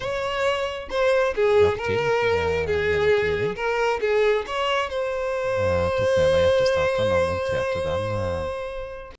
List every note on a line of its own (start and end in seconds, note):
0.00 0.88 C#5
0.89 1.34 C5
1.35 1.78 G#4
1.78 2.66 A#4
2.66 3.55 G#4
3.55 4.00 A#4
4.00 4.45 G#4
4.47 4.89 C#5
4.89 9.12 C5